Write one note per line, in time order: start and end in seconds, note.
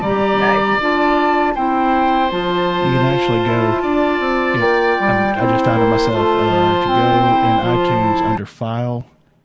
0.00 0.76 G3
0.00 0.80 G4
0.00 1.53 D5
0.00 0.79 A#5
0.80 1.56 D4
0.80 1.55 F4
0.80 1.55 A5
1.54 2.31 C4
1.54 2.30 E4
1.54 3.82 C5
1.54 2.31 G5
2.30 3.04 F3
2.30 5.34 F4
2.30 4.59 A5
3.04 3.42 F4
3.46 3.83 E4
3.82 4.19 D4
3.82 5.34 D5
4.19 4.57 C4
4.59 4.97 A#3
4.59 6.11 G5
4.99 5.37 G3
5.34 5.74 C4
5.34 6.11 E4
5.34 8.37 C5
5.74 6.12 A#3
6.11 6.48 A3
6.11 7.25 F4
6.11 6.87 A5
6.48 6.85 F3
6.85 7.61 C4
6.85 7.63 G5
7.25 7.62 E4
7.61 8.37 F3
7.61 7.98 F4
7.61 8.37 A5
7.98 8.36 E4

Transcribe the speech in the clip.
Okay. just a second. Let's see. You can actually go. Yep, um, I just found it myself. Uh, if you go in iTunes under File